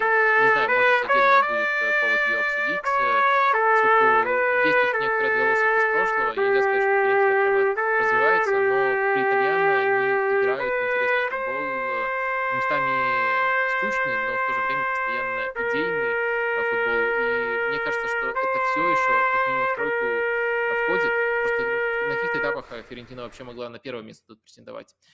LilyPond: \new Staff \with { instrumentName = "trumpet" } { \time 4/4 \tempo 4 = 85 a'4 b'8 cis''8 d''2 | cis''4 a'4 b'4 a'4~ | a'4 g'2 a'4 | g'2. b'4 |
c''1~ | c''2 ais'2~ | ais'2 c''2 | ais'1 | }